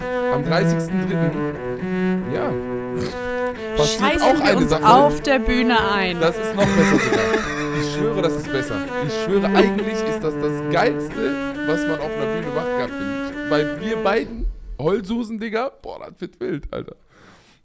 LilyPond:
\new Staff \with { instrumentName = "cello" } { \time 4/4 \tempo 4 = 135 b4 e4 fis8 e8 d8 b,8 | fis4 b,2 b4 | a4 d'4 d4.~ d16 a16~ | a4.~ a16 ais8 a8 g4 a16~ |
a8. d2~ d16 d'8 cis'8 | b8 a8 g4 a4 d4~ | d4 cis'4 d'4 a4 | b4 cis'4 d'4 a4 | }